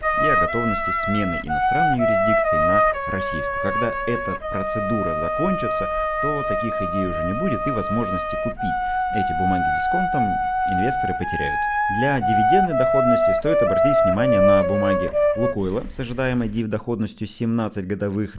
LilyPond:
\new Staff \with { instrumentName = "flute" } { \time 4/4 \tempo 4 = 123 dis''4 e''2 fis''4 | e''4 dis''4 cis''2~ | cis''4 dis''2.~ | dis''1~ |
dis''4. fis''2~ fis''8~ | fis''2. gis''4~ | gis''4 fis''4 e''4. d''8 | e''4 d''4 cis''4 d''8 cis''8 | }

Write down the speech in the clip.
и о готовности смены иностранной юрисдикции на российскую. Когда эта процедура закончится, то таких идей уже не будет и возможности купить эти бумаги с дисконтом инвесторы потеряют. Для дивидендной доходности стоит обратить внимание на бумаги Лукойла с ожидаемой див доходностью 17 годовых